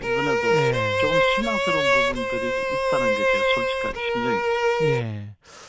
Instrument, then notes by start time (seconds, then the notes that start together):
violin
0.02 A#4
0.72 C5
1.42 C#5
2.14 C5
3.94 A#4